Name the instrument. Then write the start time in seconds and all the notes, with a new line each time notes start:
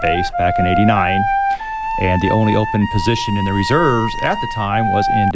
flute
0.00 F5
0.14 G5
0.32 F5
0.94 G5
1.58 A5
2.80 A#5
4.69 G5